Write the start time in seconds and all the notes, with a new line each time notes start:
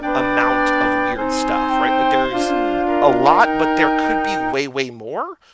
0.00 B3 D4 D5 G5
1.16 C4 D#4 C5 G#5
1.69 G5
2.30 D4 F4 F5
2.87 A#4
3.41 D#4 G5